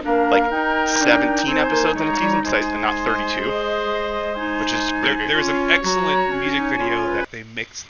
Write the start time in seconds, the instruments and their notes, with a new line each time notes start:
0.00 bassoon A#3, clarinet D4, oboe A#4, flute F5
0.49 clarinet D#4, bassoon D#4, flute G5
0.99 bassoon D4
1.46 bassoon C4, oboe C5, flute G#5
1.70 bassoon A#3
1.93 bassoon G#3, oboe C#5, flute A#5
2.20 bassoon G3
2.42 bassoon G#3, oboe C5, flute G#5
3.37 clarinet G#4
3.44 flute D#5
4.34 clarinet D#4, flute G#5
5.31 bassoon C#4, clarinet F4, oboe C#5
5.80 bassoon F#3, clarinet F#4, flute A#5
6.27 bassoon C#4, flute G#5
6.54 clarinet D#4
6.77 bassoon C#3, clarinet F4
7.06 oboe B4